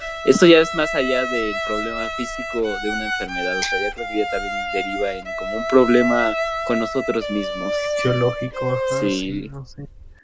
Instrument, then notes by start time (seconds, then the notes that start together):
violin
0.00 E5
2.64 F#5
3.27 G5
3.97 F5
5.24 E5
7.20 D5
8.53 C5